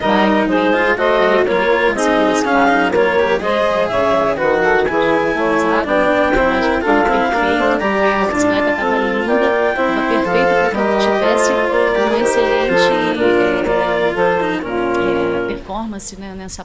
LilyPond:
<<
  \new Staff \with { instrumentName = "clarinet" } { \time 4/4 \tempo 4 = 123 dis''4 c''4 dis''4 cis''4 | dis''4 f''4 cis''4 dis''4 | e''4 fis''4 gis''2 | g''2 f''2 |
ais''4 a''2 g''4~ | g''4 f''4 dis''2 | d''4 c''2 ais'4 | d''4 c''4 ais'2 | }
  \new Staff \with { instrumentName = "saxophone" } { \time 4/4 ais'4 gis'4 c''4 ais'4 | gis'2 ais'4 c''4 | cis''4 b'8 a'8 gis'4 cis''4 | d''4 c''8 ais'8 a'4 ais'8 c''8 |
d''2 a'4 d''4 | c''2 ais'4 c''4~ | c''8 ais'4. a'4 f'4 | ais'4 a'4 f'2 | }
  \new Staff \with { instrumentName = "cello" } { \time 4/4 dis'4. f'8 fis'4 f'4 | dis'4 cis'8 dis'8 f'8 g'8 gis'4~ | gis'4 fis'4 e'2 | d'4 e'4 f'8 e'8 d'4 |
g'4 f'2. | e'4 a'4 g'4 f'4~ | f'8 g'16 gis'16 g'4 f'8 dis'8 d'4 | f'4. dis'8 cis'2 | }
  \new Staff \with { instrumentName = "bassoon" } { \time 4/4 g4 gis4 a4 ais4 | c'4 cis'4 ais4 gis4 | cis4 dis4 e4 a4 | b4 c'4 d'8 c'8 ais8 a8 |
g4 d'4 c'4 ais4 | c'4 f4 g4 a4 | ais4 dis4 f4 ais,4 | ais4 f4 ais,2 | }
>>